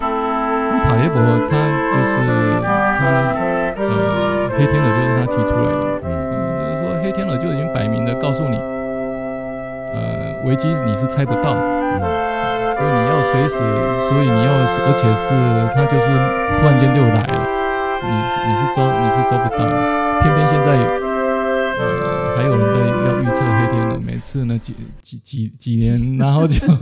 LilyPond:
<<
  \new Staff \with { instrumentName = "flute" } { \time 4/4 \tempo 4 = 80 a'4. b'8 c''4 d''4 | e''4 d''4 c''4 d''4 | e''1~ | e''2. f''8. g''16 |
f''2 e''4 f''4~ | f''2. g''4 | a''4 g''4 f''2 | e''4 d''2 c''4 | }
  \new Staff \with { instrumentName = "oboe" } { \time 4/4 e'2 a'4. g'8~ | g'8 a'8 ais'4 a'4 g'4~ | g'1~ | g'1 |
c''4 d''4 c''2~ | c''4 d''2 c''4~ | c''2 d''2 | c''2 b'4 g'4 | }
  \new Staff \with { instrumentName = "clarinet" } { \time 4/4 c'4. d'8 e'4 d'8 b8 | c'4 g'8 f'8 e'4 d'4 | c'1~ | c'2. d'4 |
a'4 g'2 a'4~ | a'4 ais'2 g'4 | f'4 g'4 a'4 g'4~ | g'4 a'4 g'8 f'8 e'4 | }
  \new Staff \with { instrumentName = "bassoon" } { \time 4/4 a2~ a8 g8 f8 g8 | e8 f8 g4 a4 b4 | c'2 c2~ | c2 c'4 b4 |
a4 b4 c'4 f4~ | f4 ais8 c'8 d'4 e'4 | f'4 e'4 d'4 b4 | c'4 f4 g4 c4 | }
>>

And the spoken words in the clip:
那塔雷伯他就是他呃，黑天鹅就是他提出来的嘛，嗯。啊、就是说黑天鹅就已经摆明的告诉你，呃，危机你是猜不到的嗯。啊、所以你要随时，所以你要，而且是他就是突然间就来了，你是你是抓你是抓不到的，偏偏现在。呃，还有人在要预测黑天鹅，每次呢几几几几年，然后就